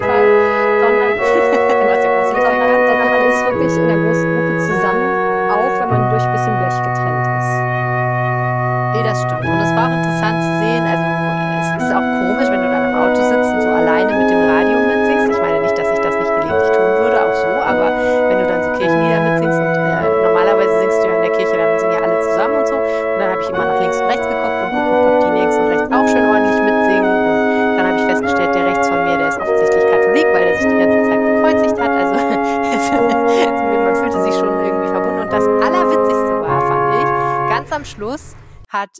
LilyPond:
<<
  \new Staff \with { instrumentName = "trumpet" } { \time 4/4 \tempo 4 = 51 e''2 dis''4 cis''4~ | cis''4 dis''2. | gis''2 fis''2 | gis''4 e''4 fis''2 |
gis''8 fis''8 e''2. | fis''2 gis''4 fis''4 | f''4 dis''2 f''4~ | f''4 dis''2 cis''4 | }
  \new Staff \with { instrumentName = "horn" } { \time 4/4 b'4 cis''4 b'2 | ais'4 b'2.~ | b'2~ b'8 cis''8 b'8 a'8 | gis'2 cis''4 b'4~ |
b'4 cis''2.~ | cis''4 b'8 a'8 gis'2~ | gis'4 fis'4 gis'2 | ais'2 gis'2 | }
  \new Staff \with { instrumentName = "trombone" } { \time 4/4 gis'4 fis'2 gis'4 | fis'1 | e'2. dis'4~ | dis'4 e'2 dis'4 |
e'1 | fis'8 e'8 d'4 dis'2 | cis'4 ais4 dis'4 cis'4~ | cis'2 c'4 f'4 | }
  \new Staff \with { instrumentName = "tuba" } { \time 4/4 gis4 ais4 b4 e4 | fis4 b,2. | e2 b2 | c'4 cis'4 a4 b4 |
e4 a2. | ais4 b4 c'2 | cis'2 c'4 cis'4 | ais4 fis4 gis4 cis4 | }
>>